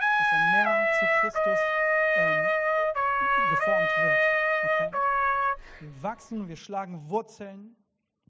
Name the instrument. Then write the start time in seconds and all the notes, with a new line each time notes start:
trumpet
0.00 G#5
0.65 E5
1.34 D#5
2.94 C#5
3.59 D#5
4.92 C#5